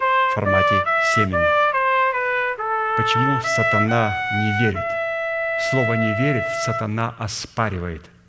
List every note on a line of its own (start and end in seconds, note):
0.00 0.41 C5
0.44 0.85 D5
0.85 1.28 E5
1.31 1.72 D5
1.72 2.12 C5
2.12 2.55 B4
2.58 3.43 A4
3.43 3.86 E5
3.88 4.73 F#5
4.74 6.85 E5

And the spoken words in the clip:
в формате семени. Почему сатана не верит? Слово «не верит» сатана оспаривает